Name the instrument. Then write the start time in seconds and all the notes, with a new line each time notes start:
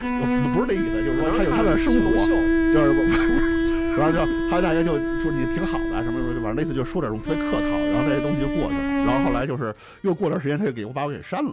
viola
0.01 B3
0.74 E4
7.24 D4
8.68 C#4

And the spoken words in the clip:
呃不不是这意思，就是说他有他的生活，就是 不不是，然后就还有大家就说你挺好的啊什么什么，就反正类似就说点什么特别客套，然后那些东西就过去了，然后后来就是又过段时间他就给我把我给删了。